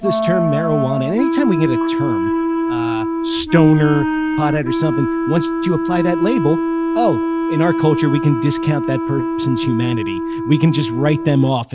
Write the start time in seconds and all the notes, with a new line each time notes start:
0.00 A3
1.14 E4
3.45 D#4
4.61 E4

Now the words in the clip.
this term marijuana. And anytime we get a term, uh, stoner, pothead, or something, once you apply that label, oh, in our culture, we can discount that person's humanity. We can just write them off